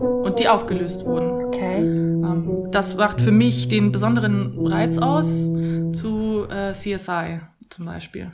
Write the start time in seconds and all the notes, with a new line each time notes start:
0.00 B3
0.33 A#3
0.69 F#3
1.05 B3
1.74 E3
2.46 F#3
3.16 B2
4.56 E3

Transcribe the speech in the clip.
und die aufgelöst wurden. Okay. Ähm, das macht für mich den besonderen Reiz aus zu äh, CSI zum Beispiel.